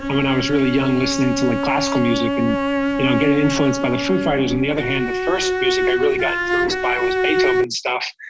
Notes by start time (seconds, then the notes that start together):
0.00 C#4
4.78 F#4
6.19 F4
6.71 F#4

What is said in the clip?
And when I was really young, listening to like classical music and you know getting influenced by the Foo Fighters. On the other hand, the first music I really got influenced by was Beethoven stuff